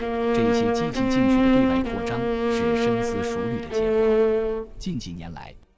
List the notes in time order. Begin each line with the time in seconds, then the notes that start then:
0.00 A#3
0.95 C4
1.85 A#3
3.71 A3